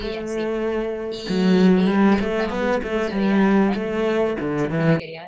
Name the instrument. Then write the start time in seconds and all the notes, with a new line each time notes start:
cello
0.01 A3
1.28 F#3
1.86 G3
2.20 A3
2.49 B3
2.83 A3
3.11 G3
3.74 A3
4.39 D3
4.69 E3